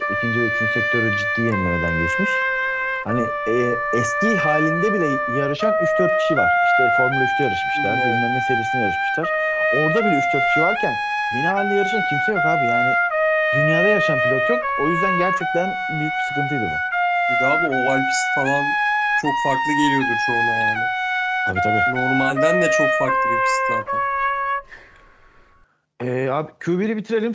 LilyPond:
\new Staff \with { instrumentName = "trumpet" } { \time 4/4 \tempo 4 = 78 d''2 c''2 | d''2.~ d''16 dis''8.~ | dis''16 f''4 g''2~ g''8. | dis''4 f''4 gis''4 fis''4 |
f''4 dis''2 cis''4 | fis''2 f''4 fis''4 | gis''4 ais''4 gis''4 fis''4 | f''8 fis''8 dis''4 c''4 cis''4 | }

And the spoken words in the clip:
İkinci ve üçüncü sektörü ciddi yenilemeden geçmiş. Hani e, eski halinde bile yarışan 3-4 kişi var. İşte Formula 3'te yarışmışlar. Evet. Bilmem ne serisinde yarışmışlar. Orada bile 3-4 kişi varken yeni halinde yarışan kimse yok abi. Yani dünyada yarışan pilot yok. O yüzden gerçekten büyük bir sıkıntıydı bu. Bir daha bu oval pist falan çok farklı geliyordur çoğuna yani. Tabii tabii. Normalden de çok farklı bir pist zaten. Ee, abi Q1'i bitirelim.